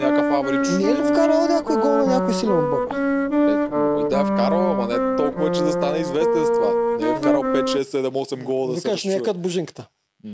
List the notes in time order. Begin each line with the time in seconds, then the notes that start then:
0.00 D4
0.40 C#4
0.81 D4
1.66 A3
2.04 F#3
2.45 B3
2.90 C#4
3.30 D4
3.69 D3
4.11 G3
4.89 C4
5.35 F3
6.18 A#3
6.99 D#4
7.21 D4
7.40 C4